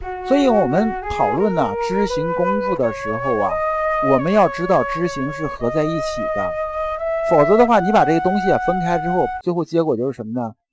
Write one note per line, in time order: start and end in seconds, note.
0.01 1.02 F#4
1.02 1.37 G#4
1.38 2.08 A#4
2.08 2.78 B4
2.82 3.49 C#5
3.49 4.18 D#5
4.18 5.58 C#5
5.59 6.98 D#5
6.98 7.68 E5
7.70 9.41 F#5